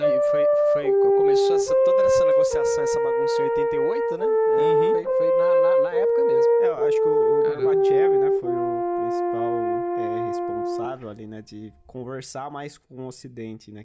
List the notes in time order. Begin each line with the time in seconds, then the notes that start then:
0.00 D5
0.83 G4
1.67 C5
2.50 A#4
4.19 A4
5.05 C5
5.92 A#4
6.77 A4
7.59 G4
8.43 F4